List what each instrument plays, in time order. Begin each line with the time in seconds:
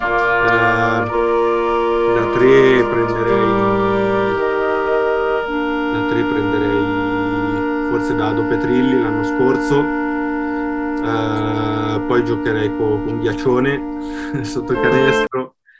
0.00 bassoon A#2, clarinet A#3, oboe F4, flute D5
1.07 bassoon A#3, clarinet F4, oboe A#4
2.17 bassoon G#3
3.25 bassoon G3, clarinet G4
4.34 bassoon D#3, flute D#5
5.43 bassoon A#3, clarinet D4, flute F5
14.73 bassoon A3, oboe C5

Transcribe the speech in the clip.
Eh, da tre prenderei da tre prenderei forse Dado Petrilli l'anno scorso. Eh, poi giocherei co- con Ghiaccione sotto canestro